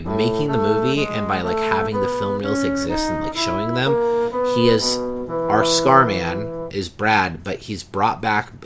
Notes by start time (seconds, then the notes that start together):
0.05 A2
0.47 A3
0.95 G#3
1.42 A3
1.91 B3
2.42 C#4
2.88 D#4
3.34 E4
3.84 A#3
4.30 B3
4.79 B2
5.27 E3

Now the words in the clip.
making the movie and by like having the film reels exist and like showing them, he is our Scar Man is Brad, but he's brought back.